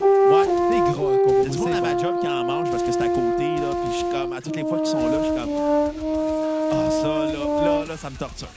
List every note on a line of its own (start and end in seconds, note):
0.00 0.46 G4
0.46 0.96 F4
0.98 1.47 G4
1.48 4.43 F4
4.46 5.43 D#4
5.43 5.92 D4
5.92 7.36 D#4
7.36 7.86 D4